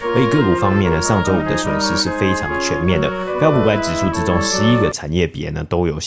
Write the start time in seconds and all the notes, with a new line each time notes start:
0.00 A#3 F4 A#4 C#5
0.39 F3 C5
0.62 A4
0.82 A#3 A#4 C#5
1.02 G#3
1.23 G3 D#4 D#5
1.44 F3 G#4
1.63 G3 A#4
1.81 C#5
2.04 G#3 G#4 C5
2.45 C#3 F4 C#5
2.87 F#3 F#4 A#4
3.25 B3 B4 D5
3.50 A3
3.70 G#3 E4 E5
4.12 A3 A4 C#5
4.29 G3
4.51 F#3 F#4 D5